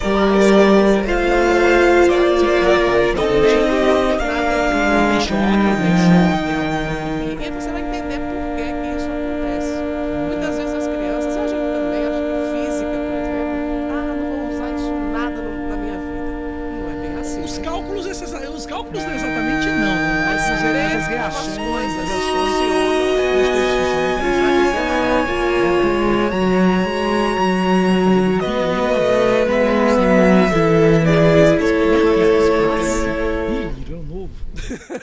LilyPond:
<<
  \new Staff \with { instrumentName = "violin" } { \time 4/4 \tempo 4 = 57 d''4 f''4 d''4 dis''4 | f''4 g''2 f''4~ | f''1~ | f''1~ |
f''2 g''2~ | g''8 ais''4. gis''2~ | gis''4 ais''2 dis''4 | e''4. d''8 cis''2 | }
  \new Staff \with { instrumentName = "violin" } { \time 4/4 ais'4 c''4. ais'8 a'8 g'8 | ais'1~ | ais'1~ | ais'1~ |
ais'1~ | ais'4 dis''2 cis''4~ | cis''2. b'4~ | b'4 a'8 gis'8 a'2 | }
  \new Staff \with { instrumentName = "viola" } { \time 4/4 g'4 f'2 dis'4 | d'4 dis'2 d'4~ | d'1~ | d'1~ |
d'2 dis'2~ | dis'4 fis'2 f'8 dis'8 | f'4 fis'2. | b4 e'2. | }
  \new Staff \with { instrumentName = "cello" } { \time 4/4 g4 a4 ais4 c'4 | ais8 gis8 g8 f8 dis4 ais4~ | ais1~ | ais1~ |
ais2 dis2~ | dis4 dis'4 b4 cis'8 b8 | ais8 gis8 fis8 gis8 fis4 b8 a8 | gis8 fis8 e4 a2 | }
>>